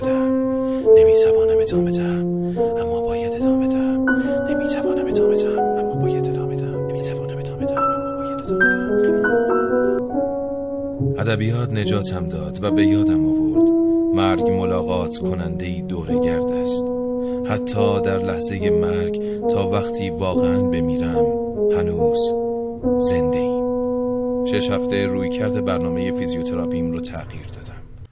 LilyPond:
\new Staff \with { instrumentName = "tuba" } { \time 4/4 \tempo 4 = 71 c'4 a4 f4 ais4 | c'4 cis'4 gis4 cis4~ | cis4 cis'4 fis8 gis8 ais8 b8 | cis'4 cis4 fis4 dis'4 |
e'4 ais4 fis4 b4~ | b4 ais4 gis4 ais4 | b4 ais8 gis8 ais4 b4~ | b1 | }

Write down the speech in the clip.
دهم نمی‌توانم ادامه دهم اما باید ادامه دهم نمی‌توانم ادامه دهم اما باید ادامه دهم نمی‌توانم ادامه دهم اما باید ادامه دهم ادبیات نجاتم داد و به یادم آورد. مرگ ملاقات کننده ای گرد است. حتی در لحظه مرگ تا وقتی واقعا بمیرم هنوز زنده ایم شش هفته روی کرده برنامه فیزیوتراپیم رو تغییر دادم.